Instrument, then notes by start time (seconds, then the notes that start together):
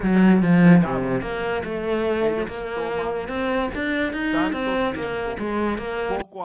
cello
0.02 F#3
0.42 F3
0.84 C3
1.21 A#3
1.64 A3
2.47 A#3
3.28 C4
3.74 D4
4.12 D#4
4.53 C4
4.95 A#3
5.39 G#3
5.77 A#3